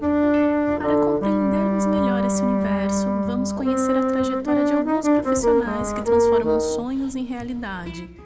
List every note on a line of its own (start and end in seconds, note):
0.00 0.81 D4
0.81 1.20 D3
1.20 3.61 G3
3.63 4.43 C4
4.44 4.85 D4
4.85 5.02 D#4
5.02 5.23 D4
5.24 5.41 C4
5.41 5.61 A#3
5.65 6.04 G#3
6.04 6.42 A#3
6.42 6.82 D#3